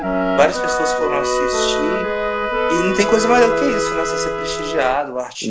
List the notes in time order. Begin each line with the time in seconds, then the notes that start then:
0.00 F#3 C#4 A#4 E5
0.50 B3 F#4 D#5
0.98 F#4 B4
1.51 A3
1.99 G#3 G#4
2.48 B3 A4
2.73 F#4
2.95 E3 G#4 E5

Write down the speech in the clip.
várias pessoas foram assistir e não tem coisa melhor que isso, né? Você ser prestigiado, o artista.